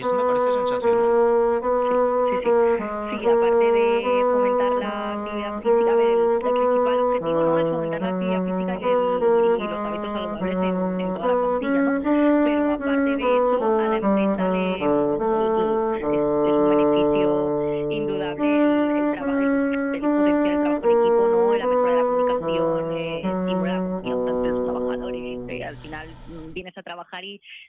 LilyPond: \new Staff \with { instrumentName = "bassoon" } { \time 4/4 \tempo 4 = 75 b4 ais4 b4 ais8 gis8 | ais4 b4 gis4 ais4 | b4 e4 fis4 b8 ais8 | gis4 fis4 b8 cis'8 d'4 |
cis'8 b8 a8 g8 fis8 d8 a4 | d2. d'4 | cis'4 d'4 ais4 b4 | e4 fis4 b,2 | }